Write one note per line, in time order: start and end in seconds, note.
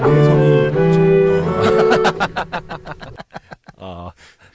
0.00 0.74 D3
0.00 0.71 A3
0.00 0.73 F#4
0.00 0.35 D5
0.35 0.70 C5
0.72 1.44 E3
0.72 1.42 G3
0.72 1.44 G4
0.72 1.44 B4
1.42 2.14 F#3
1.42 2.13 A3
1.42 2.16 F#4
1.42 2.14 A4